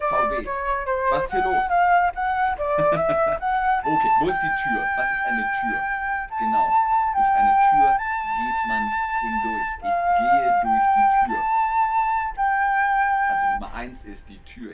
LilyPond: \new Staff \with { instrumentName = "flute" } { \time 4/4 \tempo 4 = 141 d''4 cis''4 c''4 fis''4 | f''4 fis''4 d''4 e''4 | fis''4 a''4 g''2~ | g''2~ g''8. a''4~ a''16~ |
a''8. g''2 a''4~ a''16~ | a''2. f''4~ | f''4 g''4. a''4.~ | a''4 g''2. | }